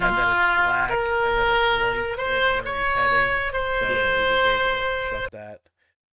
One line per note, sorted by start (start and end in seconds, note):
0.00 0.87 F4
0.89 2.17 A#4
2.17 2.61 C5
2.65 3.53 C#5
3.53 5.29 C5